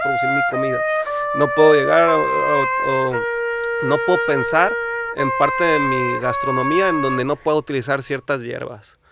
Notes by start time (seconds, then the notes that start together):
0.00 F5
0.52 D#5
1.05 D5
2.06 C5
3.12 A#4
5.17 C5
6.22 C#5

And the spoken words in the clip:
producir mi comida. No puedo llegar a- o, o no puedo pensar en parte de mi gastronomía en donde no puedo utilizar ciertas hierbas.